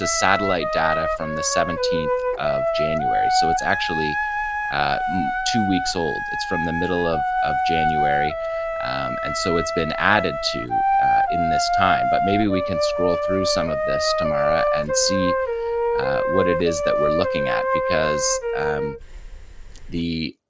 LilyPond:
\new Staff \with { instrumentName = "flute" } { \time 4/4 \tempo 4 = 101 e''4 dis''4 cis''4 b'4 | e''4 fis''4 gis''2 | fis''2 gis''2 | fis''2 e''2~ |
e''2 g''4 f''4~ | f''4 d''2 dis''4 | d''4 c''4 ais'4 c''4 | d''4 c''2 ais'4 | }